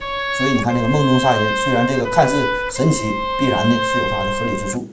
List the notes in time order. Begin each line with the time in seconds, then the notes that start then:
0.00 C#5
0.68 C5
2.03 B4
2.74 C5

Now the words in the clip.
所以你看，这个梦中杀人，虽然这个看似神奇，必然呢是有它的合理之处。